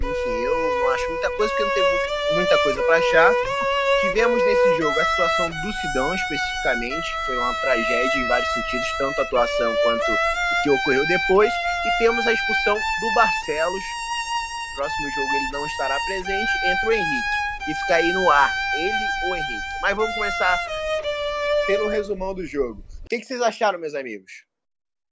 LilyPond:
\new Staff \with { instrumentName = "violin" } { \time 4/4 \tempo 4 = 87 b'2 cis''4 d''4 | b'4 cis''4 b'4 e''4 | fis''2 e''2~ | e''4. d''4 e''8 f''8 g''8~ |
g''8 f''4 g''4 a''4 ais''8~ | ais''4. a''4 ais''4 g''8~ | g''8 gis''4 g''2~ g''8~ | g''4 f''4 dis''8 d''4. | }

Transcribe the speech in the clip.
Enfim, eu não acho muita coisa, porque não teve muita, coisa para achar. Tivemos nesse jogo a situação do Sidão, especificamente, que foi uma tragédia em vários sentidos, tanto a atuação quanto o que ocorreu depois. E temos a expulsão do Barcelos. Próximo jogo ele não estará presente. Entra o Henrique. E fica aí no ar, ele ou Henrique. Mas vamos começar pelo resumão do jogo. O que, que vocês acharam, meus amigos?